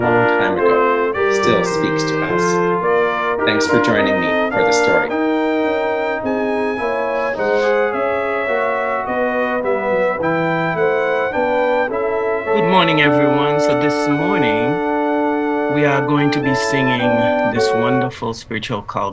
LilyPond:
<<
  \new Staff \with { instrumentName = "trumpet" } { \time 4/4 \tempo 4 = 106 ais'4 c''4 d''4 c''4~ | c''4 d''4 ais'4 dis''4 | f''4 g''2 gis''4~ | gis''4 fis''4 e''2 |
dis''4 e''4 g''4 fis''4 | g''4 e''2 fis''4~ | fis''1~ | fis''8 g''8 a''4 g''4 fis''4 | }
  \new Staff \with { instrumentName = "horn" } { \time 4/4 f'2 ais'2 | a'4 ais'2~ ais'8 a'8 | ais'2. gis'4 | cis''4 c''4 cis''2 |
b'2. c''4 | b'4 a'4 cis''4 d''4~ | d''4 a'2.~ | a'2 d''4 cis''4 | }
  \new Staff \with { instrumentName = "trombone" } { \time 4/4 d'4 c'4 g'2 | f'2 g'8 f'8 dis'4 | d'4 dis'2. | e'4 dis'8 gis'4. fis'4~ |
fis'4 b4 e'2 | d'4 e'4 a'2~ | a'4 d'2.~ | d'4 e'4 d'4 fis'4 | }
  \new Staff \with { instrumentName = "tuba" } { \time 4/4 ais4 a4 g8 f8 dis4 | f4 ais4 dis'8 d'8 c'4 | ais4 dis'4 cis'4 c'4 | ais4 gis4 cis'4 ais4 |
b4 g8 fis8 e4 a4 | b4 cis'4 a4 d'4~ | d'1~ | d'4 cis'4 b4 a4 | }
>>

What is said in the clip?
long time ago, still speaks to us. Thanks for joining me for the story. Good morning, everyone. So, this morning, we are going to be singing this wonderful spiritual call